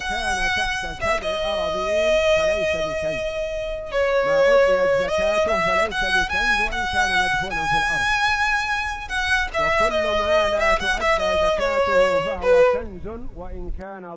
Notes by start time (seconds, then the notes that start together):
0.00 F#5
1.00 E5
1.22 D#5
3.91 C#5
5.08 D#5
5.48 E5
5.91 F#5
6.29 G#5
6.71 F#5
7.49 G#5
9.08 F#5
9.53 E5
9.90 D#5
10.59 E5
10.79 F#5
11.00 E5
11.19 D#5
11.58 C#5
12.41 B4